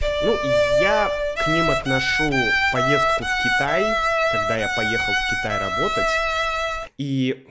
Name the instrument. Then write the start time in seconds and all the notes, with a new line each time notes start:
violin
0.01 D5
1.35 E5
1.85 F#5
2.31 G5
2.75 E5
3.21 F#5
3.67 E5
4.58 F#5
5.49 E5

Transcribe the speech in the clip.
Ну, я к ним отношу поездку в Китай, когда я поехал в Китай работать. И